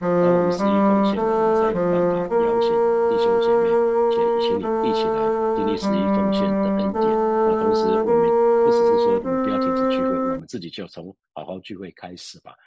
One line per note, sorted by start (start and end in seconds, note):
0.01 0.58 F3
0.58 1.15 G3
1.15 1.73 A3
1.73 2.29 F3
2.29 4.59 A#3
4.62 5.77 A3
5.81 6.92 G3
6.92 8.05 A3
8.05 9.20 A#3
9.23 10.38 C4